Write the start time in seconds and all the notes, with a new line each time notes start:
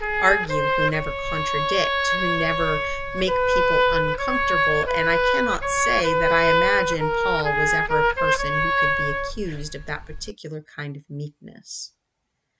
0.00 G#4
0.48 C5
0.91 C#5
3.26 B4
4.18 C#5
4.86 B4
5.61 C#5
6.03 B4
6.99 A#4
7.43 G#4
7.89 A#4
8.16 C5
8.37 C#5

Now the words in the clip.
argue, who never contradict, who never make people uncomfortable. And I cannot say that I imagine Paul was ever a person who could be accused of that particular kind of meekness.